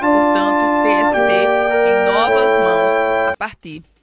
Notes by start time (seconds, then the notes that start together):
0.00 D4 F4 D5 A5
1.12 A#3 G4 G5
1.69 A#4
2.24 A3 E4 C#5